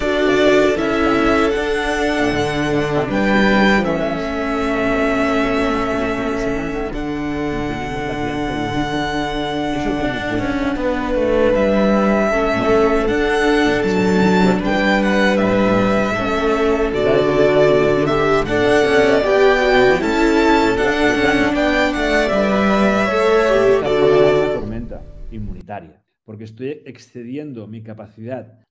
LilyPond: <<
  \new Staff \with { instrumentName = "violin" } { \time 4/4 \tempo 4 = 78 d''4 e''4 fis''2 | g''4 e''2.~ | e''4 fis''2.~ | fis''2. e''4~ |
e''4 fis''4 a''4 g''8 fis''8 | e''2 d''4. e''8 | fis''4 g''4 a''4 fis''4 | g''8 fis''8 e''2 d''4 | }
  \new Staff \with { instrumentName = "violin" } { \time 4/4 a'1 | b'4 a'2.~ | a'1~ | a'2 b'2 |
a'2. b'4~ | b'4 a'2. | d''2 a'2 | d''2 cis''4 a'4 | }
  \new Staff \with { instrumentName = "viola" } { \time 4/4 fis'4 e'4 d'2~ | d'4 cis'2.~ | cis'4 d'2.~ | d'1 |
cis'4 d'2.~ | d'4 cis'4 fis'4. g'8 | a'4 g'8 fis'8 e'4 d'4~ | d'4 b'4 a'8 g'8 fis'4 | }
  \new Staff \with { instrumentName = "cello" } { \time 4/4 d'4 cis'4 d'4 d4 | g4 a2.~ | a4 d2.~ | d4 d'8 cis'8 b8 a8 g4 |
a4 d'4 fis4 g4~ | g4 a4 d2 | d'8 cis'8 b4 cis'4 d'8 cis'8 | b8 a8 g4 a4 d4 | }
>>